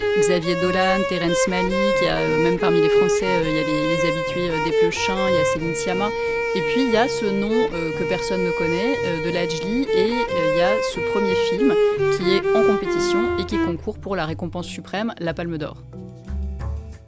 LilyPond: \new Staff \with { instrumentName = "violin" } { \time 4/4 \tempo 4 = 140 gis'4 cis''2 c''8 ais'8 | c''4 ais'4 gis'4. ais'8 | c''2~ c''8 ais'8 a'8 ais'8 | c''4 ais'2.~ |
ais'4. a'8 ais'2~ | ais'2. a'8 ais'8 | c''4. ais'4. gis'4 | g'8 f'8 g'4 f'4. e'8 | }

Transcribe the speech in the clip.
Xavier Dolan, Terence Malik, il y a même parmi les Français, il y a les, habitués des Pleuchins, il y a Céline Sciamma. Et puis il y a ce nom que personne ne connaît de Lajli et il y a ce premier film qui est en compétition et qui concourt pour la récompense suprême, la Palme d'Or.